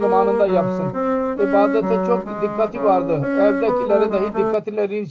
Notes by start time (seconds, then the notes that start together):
0.00 A#3
0.47 F#3
0.92 C4
1.36 C#4
1.81 F#3
2.24 G#3
2.73 C#3
3.20 C#4
3.65 B3
3.87 A3
4.08 G#3
4.33 A3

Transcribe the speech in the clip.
zamanında yapsın. İbadete çok dikkati vardı. Evdekilere dahi dikkatlerini